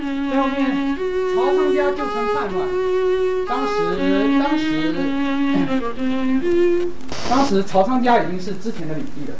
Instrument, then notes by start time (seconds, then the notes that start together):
viola
0.00 C#4
0.96 F#4
1.97 G#4
2.50 F#4
3.46 G#4
3.97 C#4
4.43 D#4
4.94 C#4
5.67 C4
5.80 A#3
5.97 C4
6.41 F4